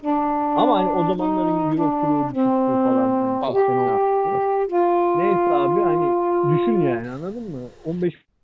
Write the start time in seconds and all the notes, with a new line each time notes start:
0.00 D4
1.16 D#4
1.74 D4
2.30 C4
3.49 G4
4.67 F4